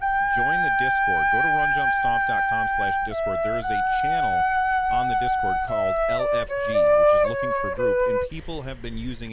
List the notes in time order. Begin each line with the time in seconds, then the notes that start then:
0.00 G5
3.10 E5
3.61 F#5
5.68 E5
6.18 D5
6.48 C#5
6.73 D5
7.24 C#5
7.77 B4